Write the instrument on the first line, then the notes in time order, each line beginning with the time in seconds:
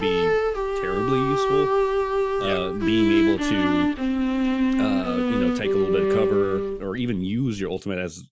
viola
0.00 A4
0.54 G4
2.80 E4
3.38 D4
3.97 C4
5.03 B3
5.63 G3